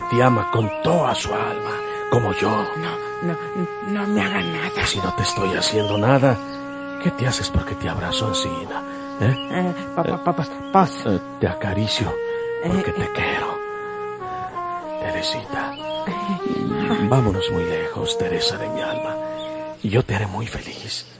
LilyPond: \new Staff \with { instrumentName = "trombone" } { \time 4/4 \tempo 4 = 97 f'4 dis'4 gis'2~ | gis'1 | f'4 dis'4 cis'2~ | cis'4 c'4 cis'2~ |
cis'2~ cis'8 dis'4 ais'8~ | ais'8 gis'2~ gis'8 fis'8 f'8 | dis'4 cis'8 dis'8 f'8 g'8 gis'4 | ais'4 ais4 dis'2 | }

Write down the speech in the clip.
te ama con toda su alma, como yo. No, no, no me haga nada. Si no te estoy haciendo nada, ¿qué te haces porque te abrazo encina? ¿Eh? Eh, pa- pa- pa- Eh, te acaricio porque Eh, te quiero. Teresita, vámonos muy lejos, Teresa de mi alma, y yo te haré muy feliz.